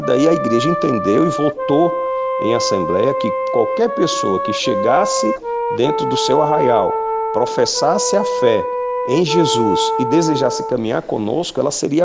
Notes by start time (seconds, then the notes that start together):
0.00 D5
1.56 C5
3.84 C#5
4.62 C5
5.41 A#4
5.79 A4
7.72 B4
9.23 A4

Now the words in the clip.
daí, a igreja entendeu e votou em assembleia que qualquer pessoa que chegasse dentro do seu arraial, professasse a fé em Jesus e desejasse caminhar conosco, ela seria